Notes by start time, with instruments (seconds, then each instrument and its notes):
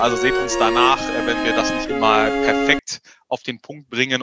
0.00 cello A#3, viola F#4, violin C#5 F#5
0.48 viola F4, violin A#5
0.92 cello C4, viola D#4, violin D#5 G#5
1.88 cello C#4, viola C#4, violin G#4 F5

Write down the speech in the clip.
Also seht uns danach, äh, wenn wir das nicht immer perfekt auf den Punkt bringen